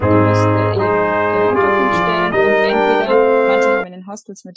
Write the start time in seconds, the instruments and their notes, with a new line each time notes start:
0.00 tuba G#2, trombone C4, horn D#4, trumpet G#4
0.74 tuba G#3, trombone D#4, horn G#4, trumpet C5
1.51 tuba G3, trombone F4, trumpet D5
1.92 tuba F3
2.31 tuba G3, trombone D#4, horn A#4, trumpet D#5
2.69 trombone D4, trumpet G5
3.05 tuba A3, trombone C4, horn C5, trumpet F5